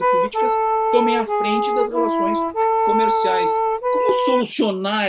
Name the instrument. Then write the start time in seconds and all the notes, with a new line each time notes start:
saxophone
0.00 B4
0.33 A4
1.25 G#4
1.89 E4
2.53 A4
3.81 B4